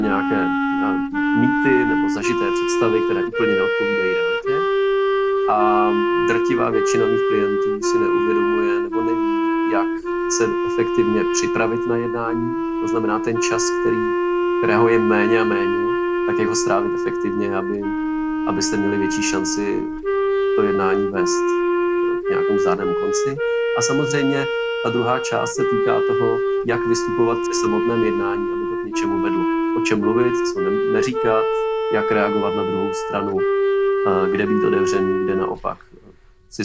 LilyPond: \new Staff \with { instrumentName = "clarinet" } { \time 4/4 \tempo 4 = 54 cis'4 d'4 f'4 ais'4 | g'4 f'4 g'4 f'4 | e'4 f'2 e'4 | f'1 |
dis'2 g'4 f'4 | g'8 gis'8 ais'2 g'4 | f'2 e'4 f'8 g'8 | a'2 g'4 fis'4 | }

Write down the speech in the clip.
nějaké eh, mýty nebo zažité představy, které úplně neodpovídají realitě. A drtivá většina mých klientů si neuvědomuje nebo neví, jak se efektivně připravit na jednání. To znamená ten čas, který, kterého je méně a méně, tak jak ho strávit efektivně, aby, abyste měli větší šanci to jednání vést eh, k nějakému zdárnému konci. A samozřejmě ta druhá část se týká toho, jak vystupovat při samotném jednání, aby to k něčemu vedlo. O čem mluvit, co ne, neříkat, jak reagovat na druhou stranu, kde být otevřený, kde naopak eh, si